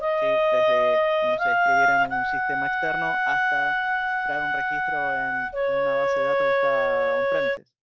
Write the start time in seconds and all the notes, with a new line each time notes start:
0.00 D#5
1.38 F5
2.08 F#5
5.52 C#5